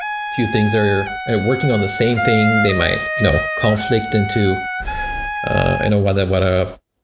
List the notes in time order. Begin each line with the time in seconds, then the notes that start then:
0.00 G#5
1.06 F#5
2.16 F5
2.68 D#5
3.77 F#5
4.86 G#5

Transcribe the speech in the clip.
few things are, are working on the same thing, they might you know conflict into uh, you know whether what a